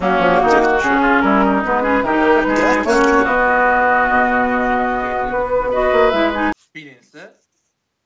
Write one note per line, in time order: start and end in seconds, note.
0.00 0.19 F#3
0.00 0.82 A#3
0.00 0.41 C#4
0.00 0.81 F#4
0.19 0.39 F3
0.42 0.83 D#3
0.42 0.61 D#4
0.61 1.01 F#4
0.81 1.22 C#3
0.81 1.65 C#4
0.81 1.21 G#4
1.01 1.22 F4
1.21 1.63 G3
1.21 1.44 E4
1.21 1.61 A#4
1.44 1.83 D#4
1.65 2.02 G#3
1.65 1.82 B3
1.65 2.05 B4
1.82 2.02 C#4
1.82 2.03 G#4
2.02 2.43 D#3
2.02 2.46 G4
2.02 2.42 A#4
2.09 2.87 D#4
2.42 2.85 G#3
2.42 2.87 G#4
2.42 2.83 B4
2.84 3.26 A#3
2.84 3.28 C#4
2.84 5.70 F#4
2.84 3.24 C#5
3.24 4.07 B3
3.24 5.72 B3
3.24 5.28 D#5
4.10 5.31 B2
5.29 5.92 B3
5.29 5.70 B4
5.70 6.12 F#4
5.70 6.52 B4
5.70 6.10 D#5
5.92 6.12 A#3
6.10 6.52 G#3
6.10 6.32 E4
6.10 6.31 E5
6.33 6.52 D#4
6.33 6.52 G#5